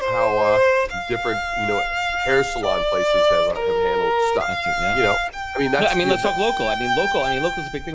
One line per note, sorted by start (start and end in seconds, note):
0.00 0.88 C5
0.90 2.62 F5
2.62 3.51 D5
3.55 4.40 A#4
4.40 5.28 F5
5.32 7.94 G5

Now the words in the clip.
how uh, different you know hair salon places have uh, have handled stuff. That's, yeah. You know, I mean, that's. I mean, let's talk local. I mean, local. I mean, local is a big thing.